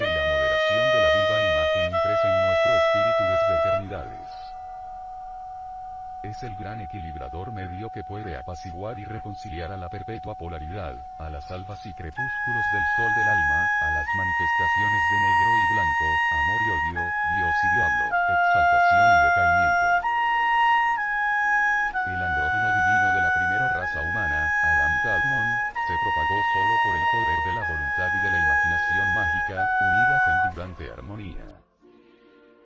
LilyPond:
\new Staff \with { instrumentName = "clarinet" } { \time 4/4 \tempo 4 = 63 dis''2 e''2 | fis''1~ | fis''1~ | fis''8. gis''2 ais''4~ ais''16~ |
ais''4.~ ais''16 gis''4~ gis''16 f''4~ | f''4 ais''4 gis''4 fis''4~ | fis''4 gis''2 ais''4~ | ais''4 gis''2 fis''4 | }